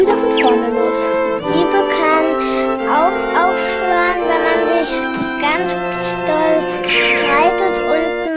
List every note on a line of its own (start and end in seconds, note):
0.00 1.39 A3
0.00 0.69 C4
0.00 0.72 E4
0.00 0.71 A4
0.71 1.39 E4
0.71 1.42 A4
0.71 1.39 C5
1.39 2.09 B3
1.39 2.07 D4
1.39 2.77 G4
1.39 2.07 D5
2.07 3.79 C4
2.07 2.78 C4
2.07 2.78 E5
2.77 4.17 A3
2.77 3.11 A4
2.77 4.16 F5
3.11 3.45 A#4
3.45 4.14 C5
3.83 4.83 F4
4.15 4.87 A#3
4.15 4.84 D5
4.15 5.53 G5
4.83 5.56 C4
4.83 5.52 E4
4.83 6.92 C5
5.52 6.91 F3
5.52 8.28 F4
5.52 6.92 A5
6.91 8.28 A#3
6.91 8.28 D5
6.91 8.28 F5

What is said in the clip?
wieder von vorne los. Liebe kann auch aufhören, wenn man sich ganz doll streitet und